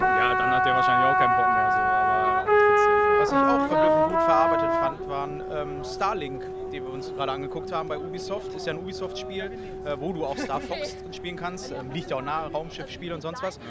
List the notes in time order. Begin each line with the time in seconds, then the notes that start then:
0.00 F#4
2.46 G#4
3.29 C#4
3.69 D#4
4.10 E4
4.92 F#4